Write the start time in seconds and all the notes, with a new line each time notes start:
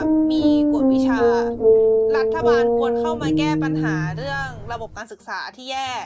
0.00 D#4
0.40 D4
0.78 C4
1.17 A#3
1.60 A3
2.40 A#3
3.20 D#3